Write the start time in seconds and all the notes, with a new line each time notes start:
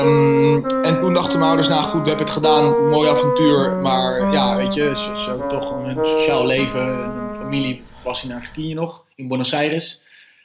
0.00 A#3
0.62 C4
1.22 C#4
1.81 G#3
2.41 A#3
2.99 B3
3.56 F#3
4.18 G3
4.78 G#3
5.36 C#3
5.94 D#3
6.56 G#3